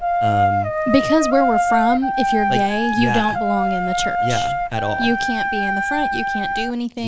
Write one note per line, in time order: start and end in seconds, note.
0.00 0.63 F5
0.63 1.31 D#5
1.31 1.98 F5
2.01 2.68 G5
2.68 3.34 G#5
3.34 4.69 F5
4.71 6.70 G5